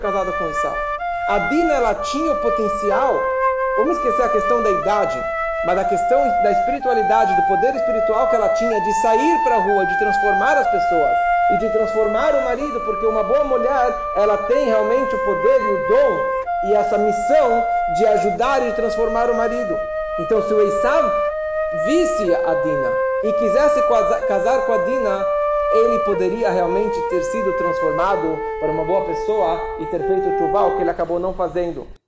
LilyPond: \new Staff \with { instrumentName = "flute" } { \time 4/4 \tempo 4 = 62 d''4 f''4 d''4 c''4 | d''4 e''4 f''4 g''4 | e''4 a''4 g''4 f''4 | e''4 d''2 c''4~ |
c''4 f''2 dis''4~ | dis''4 d''4 dis''4 c''4 | d''4 c''4 d''4 ais'4 | c''4 a'2 g'4 | }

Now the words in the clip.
casado com Esav. A Dina ela tinha o potencial, vamos esquecer a questão da idade, mas a questão da espiritualidade, do poder espiritual que ela tinha de sair para a rua, de transformar as pessoas e de transformar o marido, porque uma boa mulher, ela tem realmente o poder e o dom e essa missão de ajudar e transformar o marido. Então, se o Esav visse a Dina e quisesse casar com a Dina, ele poderia realmente ter sido transformado para uma boa pessoa e ter feito o que ele acabou não fazendo.